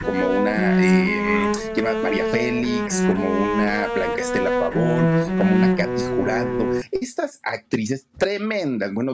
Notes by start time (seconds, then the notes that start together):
0.02 B3
0.56 F#3
1.06 G#3
1.57 A3
2.64 G#3
2.90 F#3
3.16 G#3
3.67 A#3
4.18 B3
4.74 E3
5.26 F#3
5.80 B2